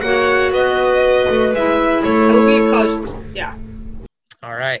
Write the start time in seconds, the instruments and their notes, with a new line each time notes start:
0.00 double bass A#3, clarinet F#4 C#5, violin F#5
0.51 double bass B3, clarinet B4, violin D#5
1.28 double bass A3
1.52 double bass G#3, clarinet E4, violin E5
2.02 double bass A3, clarinet A4, violin C#5